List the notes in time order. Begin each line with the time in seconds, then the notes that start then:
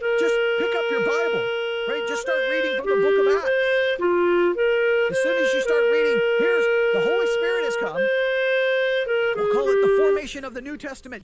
0.00 A#4
2.24 C5
2.84 G4
3.42 C5
3.99 F4
4.55 A#4
5.11 C5
5.65 A#4
7.94 C5
9.06 A#4
9.35 G#4
9.64 G4